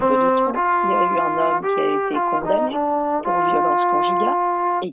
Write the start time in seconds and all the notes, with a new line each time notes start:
0.00 C4
0.54 F4
1.62 G4
2.14 F4
2.44 D#4
2.71 D4
3.24 F4